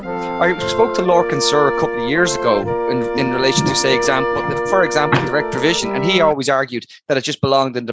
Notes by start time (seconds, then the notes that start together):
0.00 F3 C4 A4 F5
0.54 A3 F4 C5
1.04 A#3 A#4 D5
2.12 A3 C5
2.63 A#3 A#4 D5
5.29 A3
5.77 G3 G4 E5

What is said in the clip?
I spoke to Lorcan Sirr a couple of years ago in, in relation to say example, for example, direct provision, and he always argued that it just belonged in the